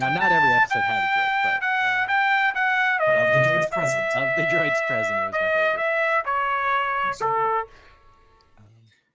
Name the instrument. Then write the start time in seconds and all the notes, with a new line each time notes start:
trumpet
0.00 G5
0.20 A5
0.69 G5
1.60 F#5
2.07 G5
2.54 F#5
2.99 D#5
3.71 E5
5.32 D#5
5.77 E5
6.25 C#5
7.20 A4